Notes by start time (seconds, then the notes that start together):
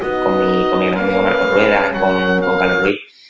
0.00 B3 D#4 F#4 D#5
0.96 A#3 C#4 B4 F5
1.46 G#3
1.93 F#3 A#4 F#5
2.41 F5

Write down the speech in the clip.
con, mi, con mi gran amigo Marcos Rueda, con, con Carlos Ruiz,